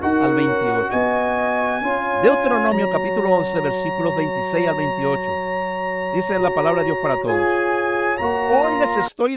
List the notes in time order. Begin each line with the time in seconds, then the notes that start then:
0.00 D#4 F#4 A#4 F#5
0.45 C#4
0.90 B3 D#5 G#5
1.81 C#4 F4 C#5
2.71 F#3 F#4 A#5
6.39 F#4
7.26 F4 G#4 G#5
8.17 A#3 F#4 A#5
8.62 F4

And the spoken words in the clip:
al 28. Deuteronomio capítulo 11, versículos 26 al 28. Dice en la palabra de Dios para todos. Hoy les estoy